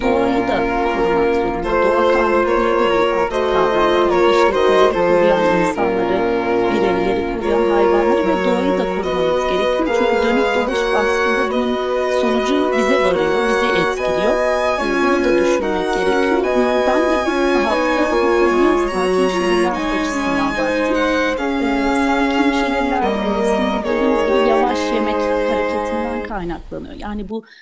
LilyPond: <<
  \new Staff \with { instrumentName = "violin" } { \time 4/4 \tempo 4 = 73 ais'2 c''4 cis''4 | dis''4 cis''8 dis''8 c''4 ais'4~ | ais'4 cis''2 dis''4 | f''4 fis''4 dis''4. e''8 |
fis''4 gis''2 fis''4 | gis''2. ais''4 | gis''4. fis''8 f''2 | dis''4 cis''4 c''2 | }
  \new Staff \with { instrumentName = "flute" } { \time 4/4 f'2 c''4. ais'8 | c''4 ais'8 c''8 a'4 f'4~ | f'4 ais'2 b'4~ | b'4 cis''4 b'2 |
cis''4 dis''4 cis''8 b'8 ais'4 | dis''4 cis''2.~ | cis''4 c''4 gis'2 | ais'4 gis'8 g'8 gis'2 | }
  \new Staff \with { instrumentName = "viola" } { \time 4/4 cis'2 f'2 | fis'8 f'4 fis'8 f'8 dis'8 cis'4~ | cis'4 f'4 fis'2 | gis'4 fis'2.~ |
fis'2 f'4 fis'4~ | fis'4 f'8 dis'8 f'4 fis'8 f'8 | dis'8 cis'8 dis'4 cis'2 | ais4 dis'2. | }
  \new Staff \with { instrumentName = "bassoon" } { \time 4/4 ais,4 ais4 a4 ais4 | a4 ais8 dis8 f4 ais,4~ | ais,4 ais4 fis4 b4 | ais8 gis8 ais4 b2 |
ais4 b4 cis'4 dis'8 cis'8 | b4 cis'8 b8 ais8 gis8 fis4 | gis2 cis'2 | g4 dis4 gis2 | }
>>